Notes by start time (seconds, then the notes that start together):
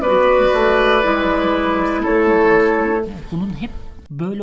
0.00 B3 F#4 B4 D5
0.53 A3
1.02 G#3 E4
2.03 A3 A4 C#5